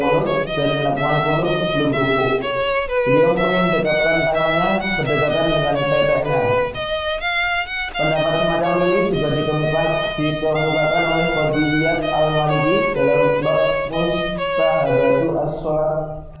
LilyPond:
\new Staff \with { instrumentName = "violin" } { \time 4/4 \tempo 4 = 125 b'8 cis''8 dis''4 e''4 dis''4 | e''4 cis''4 b'4 e''4 | fis''4 e''4 fis''8 e''8 dis''4 | cis''4 b'4 dis''4 f''4 |
fis''8 f''8 dis''4 cis''4 dis''4~ | dis''2 f''2 | fis''4 dis''4 cis''4 b'4 | cis''4 dis''4 cis''4 b'4 | }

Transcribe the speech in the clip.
kunut dan melakukan kunut sebelum ruku. Beliau menyedekapkan tangannya berdekatan dengan teteknya. Pendapat semacam ini juga dikemukakan, dikemukakan oleh Qadiyat Al-Maliki dalam bab Mustahabatu As-Salat